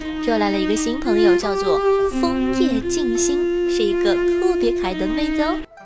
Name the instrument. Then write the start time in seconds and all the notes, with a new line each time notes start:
viola
0.00 D#4
1.05 F4
1.42 G4
2.11 C4
2.82 F4
4.90 D#4